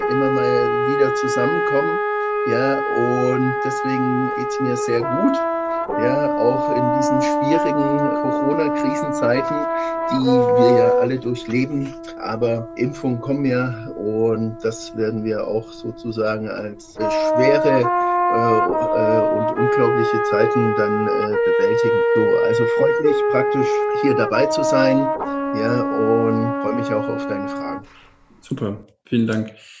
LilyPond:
\new Staff \with { instrumentName = "trombone" } { \time 4/4 \tempo 4 = 69 gis'1~ | gis'4.~ gis'16 e'4 d'4~ d'16~ | d'2~ d'8. e'4 b16~ | b8. e'2.~ e'16~ |
e'2.~ e'8 dis'8~ | dis'8 f'4 dis'4 gis'4.~ | gis'8 ais'2 gis'4. | dis'4 cis'2. | }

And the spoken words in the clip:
immer mal wieder zusammenkommen. Ja, und deswegen geht's mir sehr gut ja, auch in diesen schwierigen Corona-Krisenzeiten, die wir ja alle durchleben. Aber Impfungen kommen ja und das werden wir auch sozusagen als äh, schwere äh, äh, und unglaubliche Zeiten dann bewältigen. So, also freut mich praktisch hier dabei zu sein. Ja, und freue mich auch auf deine Fragen. Super, vielen Dank.